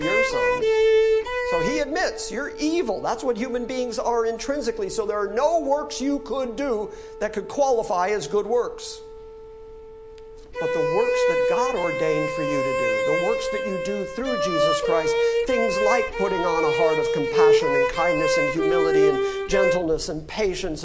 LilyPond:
\new Staff \with { instrumentName = "violin" } { \time 4/4 \tempo 4 = 97 c''8 b'8 a'4 b'4 a'4~ | a'1~ | a'1~ | a'1~ |
a'4 b'2 c''4~ | c''2. d''4 | ais'4 c''4 ais'2 | a'8 b'8 c''4 g'4. c''8 | }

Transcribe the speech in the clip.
your sons, so he admits you're evil. That's what human beings are intrinsically. So there are no works you could do that could qualify as good works but the works that God ordained for you to do, the works that you do through Jesus Christ, things like putting on a heart of compassion and kindness and humility and gentleness and patience